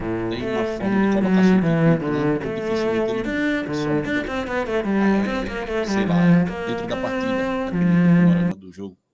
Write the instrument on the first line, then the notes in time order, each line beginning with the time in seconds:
cello
0.00 A2
0.39 A3
0.81 G3
1.21 F#3
1.62 E3
2.00 D3
2.44 A3
3.25 D4
3.67 D3
4.04 D4
4.27 C4
4.47 B3
4.66 A3
4.84 G3
5.26 C4
5.47 A#3
5.67 A3
5.87 G3
6.06 F3
6.48 A#3
6.91 C4
7.71 F3